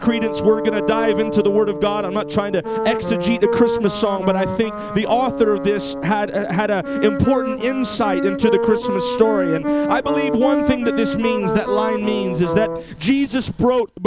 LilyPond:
\new Staff \with { instrumentName = "bassoon" } { \time 4/4 \tempo 4 = 150 d1~ | d2~ d8 a4 f8~ | f8 ais4 gis4 fis4 gis8~ | gis8 cis2.~ cis8~ |
cis4 cis'4 c'4 gis4 | cis'4 ais4 b4 cis'4 | d'4 d4 d'4 cis'4 | b8 a8 b4 b,4 e4 | }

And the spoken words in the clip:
credence, we're going to dive into the Word of God. I'm not trying to exegete a Christmas song, but I think the author of this had, uh, had an important insight into the Christmas story. And I believe one thing that this means, that line means, is that Jesus brought,